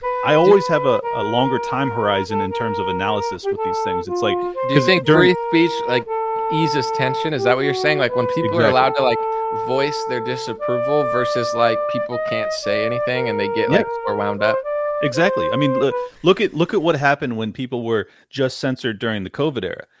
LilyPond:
\new Staff \with { instrumentName = "saxophone" } { \time 4/4 \tempo 4 = 119 b'2 ais'2~ | ais'8 a'8 ais'4.~ ais'16 g'16 a'4 | f'4 c''4 ais'2 | a'2~ a'8 g'8 fis'4 |
b'4 a'2.~ | a'4 d''2. | dis''4 d''4 ais'2~ | ais'8 c''8 d''4 c''4. b'8 | }